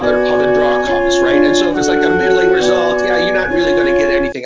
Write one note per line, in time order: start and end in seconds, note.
0.00 0.84 B3
0.00 0.87 F#4
0.00 0.85 D5
0.00 1.74 G#5
0.84 1.28 C#4
0.84 1.71 F4
0.84 1.72 C#5
1.29 2.16 D4
1.71 3.45 F#4
1.71 2.60 A4
1.71 2.61 F#5
2.19 2.59 C#4
2.59 3.46 B3
2.59 3.47 D5
2.59 4.32 G#5
3.47 4.32 C#4
3.47 4.32 F4
3.47 4.32 C#5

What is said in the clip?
the how the draw comes, right? And so if it's like a middling result, yeah, you're not really going to get anything